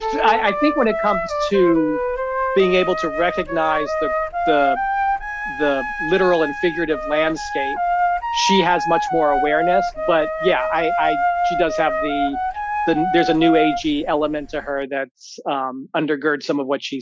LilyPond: \new Staff \with { instrumentName = "flute" } { \time 4/4 \tempo 4 = 139 a'4 d''4 e''4 d''8 c''8 | b'4 c''4 dis''2 | cis''4 dis''4 f''4 g''4 | gis''1 |
dis''4 gis''4 f''4 ais''4 | gis''4 fis''4 f''4 dis''4~ | dis''4 f''2 dis''4 | f''8 fis''8 gis''4 fis''4 f''4 | }